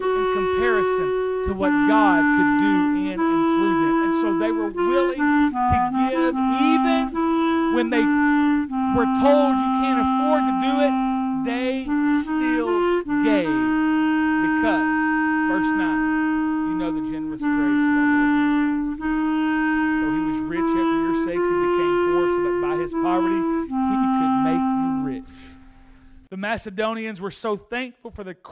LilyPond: \new Staff \with { instrumentName = "clarinet" } { \time 4/4 \tempo 4 = 76 fis'2 d'2 | e'2 f'8 d'8 b8 c'16 e'16 | c'4 e'4 d'4 c'4~ | c'2. d'8 dis'8 |
f'8 d'8 dis'2.~ | dis'2 d'2 | dis'2 e'4 f'4~ | f'4 e'4 c'2 | }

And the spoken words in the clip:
in comparison to what God could do in and through them. And so they were willing to give even when they were told you can't afford to do it they still gave because, verse 9, you know the generous grace of our Lord Jesus Christ. Though he was rich, yet for your sakes he became poor, so that by his poverty he could make you rich. The Macedonians were so thankful for the,